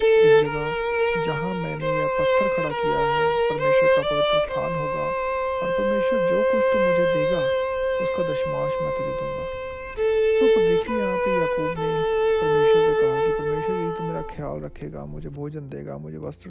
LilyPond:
\new Staff \with { instrumentName = "violin" } { \time 4/4 \tempo 4 = 134 a'4 ais'2. | c''2 ais'2 | c''4 d''4 c''2~ | c''1~ |
c''1~ | c''2~ c''16 a'4.~ a'16~ | a'16 b'2 a'4.~ a'16~ | a'1 | }